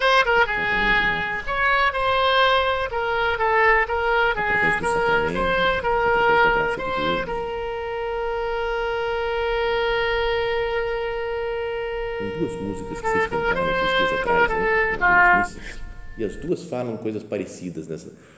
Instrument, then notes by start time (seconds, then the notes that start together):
oboe
0.00 C5
0.25 A#4
0.46 G#4
1.46 C#5
1.92 C5
2.91 A#4
3.38 A4
3.88 A#4
4.35 G#4
4.82 A#4
5.34 C5
5.82 A#4
6.78 C5
7.26 A#4
13.02 A4
13.31 A#4
13.54 C5
14.26 A#4
14.48 A4
15.00 F4